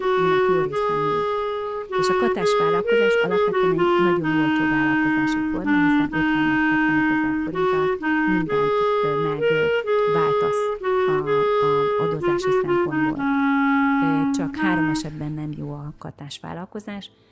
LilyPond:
\new Staff \with { instrumentName = "clarinet" } { \time 4/4 \tempo 4 = 128 fis'4. gis'2~ gis'8 | fis'4 gis'4 ais'4 gis'8 fis'8 | f'4 dis'2. | d'4 dis'2. |
fis'4 dis'4 gis'2 | ais'4 gis'2 fis'4 | gis'2 f'8 fis'8 f'8 dis'8 | cis'2. dis'4 | }